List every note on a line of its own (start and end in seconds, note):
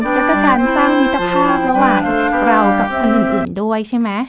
0.00 0.31 B3
0.00 0.59 D4
0.00 0.57 D5
0.00 1.17 G5
0.32 0.58 G3
0.57 1.16 C4
0.57 1.18 E4
0.57 1.72 C5
1.17 1.73 F3
1.17 1.41 F4
1.17 1.46 A5
1.41 1.70 E4
1.41 2.01 G5
1.73 2.02 G3
1.73 2.90 D4
1.73 2.03 B4
2.01 2.31 A3
2.01 2.31 C5
2.01 2.88 F5
2.31 2.59 B3
2.31 3.45 G4
2.62 2.88 G3
2.88 3.45 C4
2.88 3.45 E5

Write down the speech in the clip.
ก็การสร้างมิตรภาพระหว่างเรากับคนอื่นๆด้วยใช่ไหม